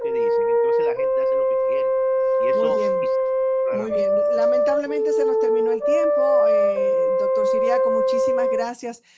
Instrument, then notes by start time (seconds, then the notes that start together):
horn
0.00 A#4
0.95 C5
3.88 D5
4.86 A4
5.81 D5
6.75 C5